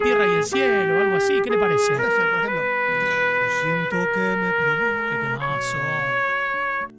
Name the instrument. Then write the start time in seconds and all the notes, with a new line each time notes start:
trumpet
0.00 G#4
0.51 G4
1.48 G#4
1.98 A#4
2.47 B4
3.91 A#4
5.40 C#5